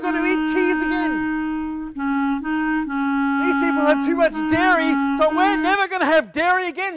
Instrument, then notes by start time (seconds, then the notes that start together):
clarinet
0.00 D#4
1.95 C#4
2.40 D#4
2.85 C#4
4.30 D#4
4.74 C#4
5.25 D#4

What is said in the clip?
going to eat cheese again. These people have too much dairy, so we're never going to have dairy again.